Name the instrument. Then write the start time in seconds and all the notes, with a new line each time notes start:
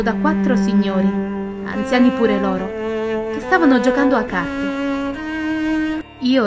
cello
0.00 G3
1.72 C4
2.57 A3
3.41 B3
4.31 C#4
5.14 D#4